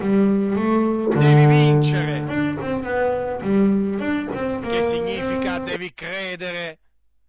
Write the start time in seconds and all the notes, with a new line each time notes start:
0.00 G3
0.55 A3
1.15 D3
2.28 D4
2.61 C4
2.83 B3
3.41 G3
3.99 D4
4.33 C4
4.63 A#3
5.16 C4